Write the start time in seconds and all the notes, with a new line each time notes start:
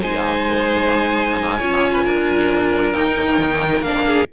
0.00 G#3 D#4 C5 G#5
1.57 C#4 F4 C#5
1.92 B4
2.04 D4 A#4
2.93 D#4 G5
3.38 D#3
3.81 A#3 D4 F5
4.06 G#4